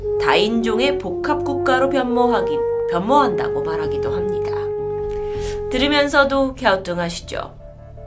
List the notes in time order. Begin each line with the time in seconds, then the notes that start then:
0.00 G#4
0.53 F#4
1.04 F4
2.05 A#4
3.05 G#4